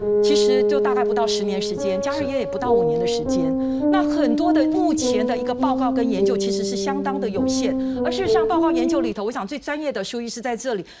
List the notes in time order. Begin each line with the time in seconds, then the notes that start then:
0.00 G#3
1.76 C#4
2.65 A#3
3.25 C4
3.80 D4
4.39 D#4
5.01 B3
5.58 C4
6.16 G3
7.36 C4
7.95 B3
8.24 A3
8.52 E4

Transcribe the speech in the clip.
其实就大概不到十年时间，加热烟也不到五年的时间。那很多的目前的一个报告跟研究，其实是相当的有限。而事实上，报告研究里头，我想最专业的书医是在这里，